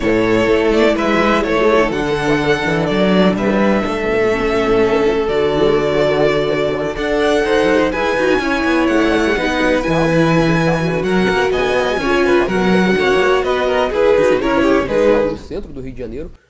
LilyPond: <<
  \new Staff \with { instrumentName = "violin" } { \time 4/4 \tempo 4 = 125 cis''4. d''8 e''4 cis''4 | fis''2 d''4 e''4~ | e''2. d''4~ | d''2~ d''8 fis''4.~ |
fis''8 gis''2 fis''4.~ | fis''8 gis''2~ gis''8 fis''4 | gis''2 fis''2 | dis''4 b'4 cis''4 b'4 | }
  \new Staff \with { instrumentName = "violin" } { \time 4/4 a'2 b'4 a'4~ | a'2. b'4 | a'1~ | a'2~ a'8 d''4 c''8~ |
c''8 b'4 cis''2 b'8~ | b'2. ais'4 | dis''4 cis''8 b'8 ais'4 cis''4 | b'8 ais'8 gis'4 ais'8 g'8 gis'4 | }
  \new Staff \with { instrumentName = "viola" } { \time 4/4 e'1 | d'1~ | d'4 cis'2 fis'4~ | fis'2~ fis'8 a'4.~ |
a'8 gis'8 fis'8 e'2 dis'8~ | dis'8 e'2 fis'4.~ | fis'4 f'4 fis'2~ | fis'4 gis'8 fis'8 e'4 dis'4 | }
  \new Staff \with { instrumentName = "cello" } { \time 4/4 a,4 a4 gis4 a4 | d4. e8 fis4 g4 | a2. d4~ | d2~ d8 d'4 dis'8~ |
dis'8 e'8 dis'8 cis'8 b8 a4 b8~ | b8 e2~ e8 fis8 ais8 | b4 cis'4 fis4 ais4 | b4 e'8 dis'8 cis'4 gis4 | }
>>